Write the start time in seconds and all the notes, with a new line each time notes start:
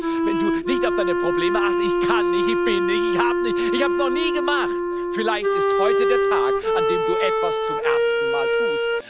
0.00 E4
0.63 F4
5.41 G4
6.62 A4
7.82 A#4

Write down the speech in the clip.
Wenn du nicht auf deine Probleme achtest, ich kann nicht, ich bin nicht, ich habe nicht, ich habe es noch nie gemacht. Vielleicht ist heute der Tag, an dem du etwas zum ersten Mal tust